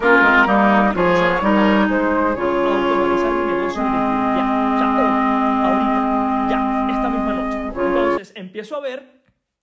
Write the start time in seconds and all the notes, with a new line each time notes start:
0.00 A#3 C#4 F4 A#4
0.22 G#3 C4
0.46 G3 A#3 D#4
0.94 F3 F4 G#4 C#5
1.41 G3 D#4 A#4
1.86 G#3 G#4 C5
2.35 C#3 F4 C#5
3.74 G#3 C4 D#5
7.73 C#3 F4 C#5